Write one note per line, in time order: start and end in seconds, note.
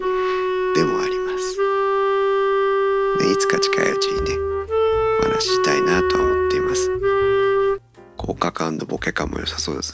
0.00 1.55 F#4
1.55 4.66 G4
4.67 5.44 A4
5.44 6.99 F#4
6.99 7.77 G4